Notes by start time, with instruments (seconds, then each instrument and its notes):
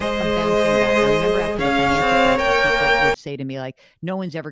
0.00 cello G#3, viola G#4, violin C5 D#5
1.57 cello C#4, violin C#5 F5
2.00 cello C4
2.36 cello A#3, viola A#4, violin G5